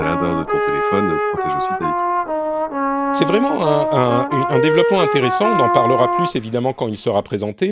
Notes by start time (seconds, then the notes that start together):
0.00 C#4
0.48 G#4
1.36 F#4
1.81 F4
2.27 D#4
2.70 C#4
3.60 D#4
4.08 C#4
4.30 F4
4.51 A#4
4.97 G#4
5.21 F#4
5.43 F4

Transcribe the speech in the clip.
à l'intérieur de ton téléphone protège aussi ta vie privée. C'est vraiment un, développement intéressant. On en parlera plus évidemment quand il sera présenté,